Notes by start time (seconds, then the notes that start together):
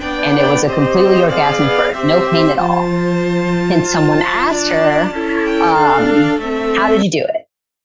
0.00 B3 D4 D5 G5
0.65 C4 G4 C5 D#5
1.28 G#4 D5 F5
1.58 B3
1.93 C4 G4 C5 E5
2.57 F3 F4 A5
3.83 F4
4.49 D4 D5
5.11 C#4 E4 A4
5.45 G5
5.75 D4 F5
6.38 A3 C4 E5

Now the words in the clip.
and it was a completely orgasmic birth, no pain at all. And someone asked her, um, how did you do it?